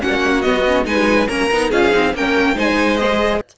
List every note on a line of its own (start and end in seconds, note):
0.00 0.45 A#3
0.00 0.43 C#4
0.00 0.87 F#4
0.00 0.41 F#5
0.41 0.65 B3
0.41 0.85 B3
0.41 0.84 D#5
0.67 0.84 C#4
0.84 1.28 G#3
0.84 1.26 D#4
0.84 1.28 B4
0.84 1.27 G#5
1.27 1.50 A#3
1.27 1.50 C#4
1.27 1.69 A#4
1.27 1.70 A#5
1.51 1.72 B3
1.51 1.72 D#4
1.69 1.93 C#4
1.69 1.90 F4
1.69 2.12 G#4
1.69 2.14 F5
1.90 2.13 C4
1.90 2.12 D#4
2.13 2.56 A#3
2.13 2.55 C#4
2.13 2.54 A#4
2.13 2.58 G5
2.54 3.41 G#3
2.54 2.97 D#4
2.54 3.39 C5
2.54 2.97 G#5
2.97 3.41 G#4
2.97 3.39 D#5